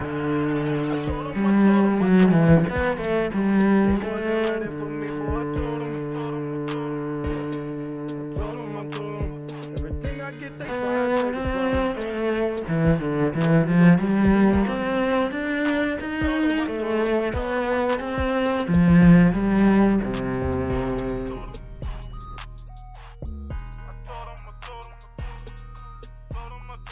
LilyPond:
\new Staff \with { instrumentName = "cello" } { \time 4/4 \tempo 4 = 90 d2 g4 fis8 e8 | b8 a8 g4 a4 d4~ | d1~ | d1 |
b4 c'4 a4 e8 d8 | e8 f8 g4 c'4 d'4 | dis'4 a4 b4 c'4 | f4 g4 c2 | }